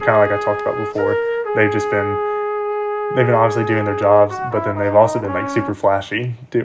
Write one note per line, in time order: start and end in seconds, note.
0.00 0.95 G#4
0.97 1.44 A#4
1.45 4.29 G#4
4.29 4.52 F#4
4.52 4.75 E4
4.75 5.23 D#4
5.26 5.73 C#4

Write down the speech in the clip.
kind of like I talked about before they've just been they've been obviously doing their jobs, but then they've also been like super flashy do,